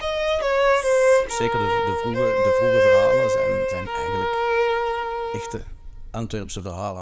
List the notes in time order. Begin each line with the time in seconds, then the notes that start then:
0.00 D#5
0.41 C#5
0.83 C5
1.29 A#4
2.14 C5
3.85 A#4